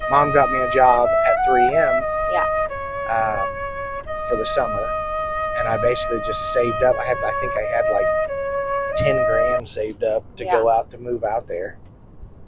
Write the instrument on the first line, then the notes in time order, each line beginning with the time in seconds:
flute
0.00 D#5
1.02 E5
1.36 F#5
1.71 E5
2.00 D#5
2.68 C#5
4.05 D#5
6.90 C#5
7.59 D#5
8.27 C#5
8.92 D#5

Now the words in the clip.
Mom got me a job at 3M. Yeah. Um, for the summer, and I basically just saved up. I had, I think I had like ten grand saved up to go out to move out there.